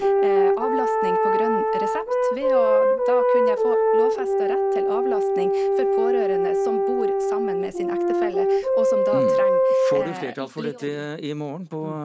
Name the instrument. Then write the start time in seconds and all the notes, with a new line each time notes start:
horn
0.00 G4
0.59 A4
2.07 B4
2.40 C5
2.98 B4
3.56 A4
4.15 G4
7.74 F4
8.32 G4
8.62 C5